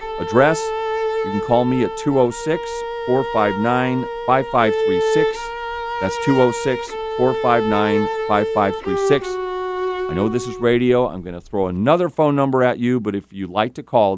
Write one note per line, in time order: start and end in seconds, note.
0.00 2.29 A4
2.29 4.58 A#4
4.58 5.34 A4
5.34 6.88 A#4
6.90 8.82 A4
8.84 9.21 G4
9.21 10.75 F#4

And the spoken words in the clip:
address, you can call me at 206 459 5536. That's 206 459 5536. I know this is radio. I'm going to throw another phone number at you, but if you'd like to call,